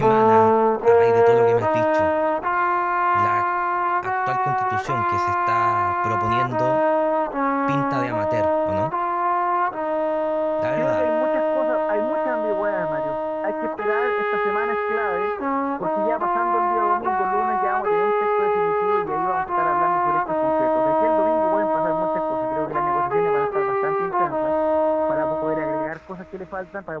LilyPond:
\new Staff \with { instrumentName = "trombone" } { \time 4/4 \tempo 4 = 74 a4 ais4 dis'4 f'4~ | f'4 fis'4 f'2 | dis'4 cis'4 dis'4 f'4 | dis'1~ |
dis'4 gis'2 cis'8 dis'8 | f'4 fis'4 gis'4. fis'8 | f'4 dis'2. | f'8 gis'8 g'8. f'16 dis'2 | }